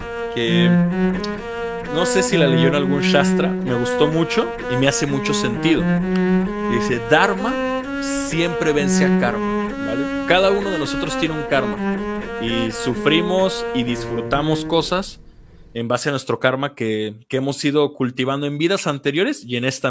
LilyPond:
\new Staff \with { instrumentName = "cello" } { \time 4/4 \tempo 4 = 130 ais4 f4 fis8 gis8 ais4 | b4 e4 fis2 | b4 ais4 b8 ais8 gis4 | dis8 f8 fis4 gis4 ais4 |
c'4 cis'4 ais4 fis4 | gis4 cis'4. ais8 dis'8 cis'8 | c'8 ais8 gis8 g8 gis8 ais8 c'8 ais8 | gis4 ais4 ais,4 dis4 | }